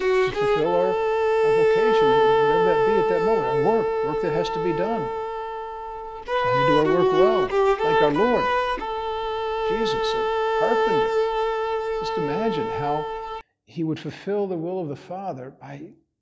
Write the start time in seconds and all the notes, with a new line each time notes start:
0.00 F#4
0.34 G#4
0.64 A4
6.26 B4
6.85 F#4
7.50 G4
7.78 A4
8.14 B4
8.79 A4